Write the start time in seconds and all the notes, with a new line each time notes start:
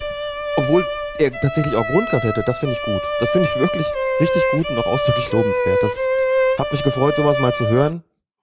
0.00 D5
1.32 E5
2.64 D5
3.93 C5
4.63 D5
5.29 B4
5.95 C5
6.58 D5